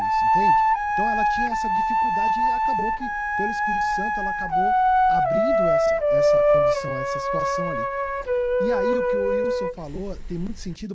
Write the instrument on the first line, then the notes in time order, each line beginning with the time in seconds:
flute
0.00 A5
0.74 G#5
1.49 A5
2.99 G#5
4.50 F#5
5.25 E5
6.00 D5
6.74 C#5
8.25 B4